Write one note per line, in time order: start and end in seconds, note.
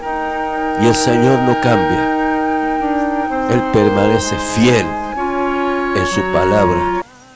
0.00 5.16 D#4
0.00 0.95 D#4
0.00 3.29 A#4
0.00 4.22 G5
0.95 1.88 D#3
1.88 2.79 D#4
2.79 3.26 D4
3.29 3.76 C4
3.29 5.15 C5
3.78 4.20 A#3
4.20 5.14 G#3
4.20 6.11 G#5
5.14 6.08 C#4
5.14 6.10 F4
5.14 7.02 C#5
6.10 7.02 F#3
6.10 6.57 F#4
6.10 7.02 A#5
6.57 7.02 F4